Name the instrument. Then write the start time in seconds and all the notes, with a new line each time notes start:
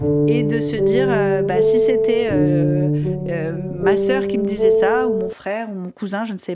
tuba
0.00 D3
0.76 G3
1.52 A3
2.29 D3
3.03 F#3
3.81 G3
4.57 A3